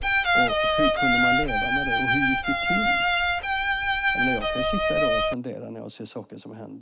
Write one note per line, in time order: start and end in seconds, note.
0.02 0.24 G5
0.24 0.48 F5
0.48 0.96 D#5
0.96 1.45 F5
1.47 2.43 G5
2.43 3.40 F5
3.42 4.40 G5
4.40 5.34 D#5